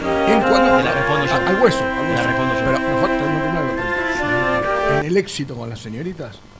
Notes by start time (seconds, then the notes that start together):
0.00 A#3 C#4 G4 D#5
0.41 C4 G#4 F5
0.82 A#3 F4 C#5 G5
1.03 G#5
1.23 C4 C5 G5
1.69 E4
3.75 F4 A5
3.97 E4
4.18 D4 D5
4.40 C4
4.63 A#3 G4 G5
4.81 A3